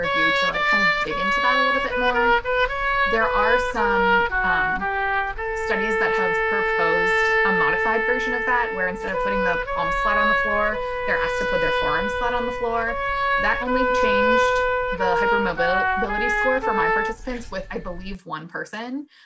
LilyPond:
\new Staff \with { instrumentName = "oboe" } { \time 4/4 \tempo 4 = 112 cis''4 d''4 cis''4. b'8 | ais'8 b'8 cis''4 b'4 ais'4 | fis'4 g'4 a'2~ | a'1~ |
a'4 b'4 cis''2 | b'1 | cis''4. b'2~ b'8 | ais'4 fis'4 gis'4 a'4 | }